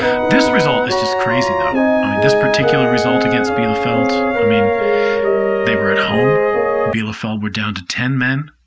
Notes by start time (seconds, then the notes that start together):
0.00 B3 D#4 B4 F#5
0.23 D#4
0.45 B3
0.87 F#4 C#5 A#5
1.29 F4
1.72 C4 D#4 D#5 G#5
2.16 G#3
2.61 A#3 G#4 F#5
3.05 C4
3.46 C#4 C#5 F5
3.93 C4
4.34 A#3 A#4
4.78 G#3
5.21 G3 D#5
6.09 G#3 G#4 C5
6.53 A#3 C#5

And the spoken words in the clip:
This result is just crazy, though. I mean, this particular result against Bielefeld, I mean, they were at home. Bielefeld were down to 10 men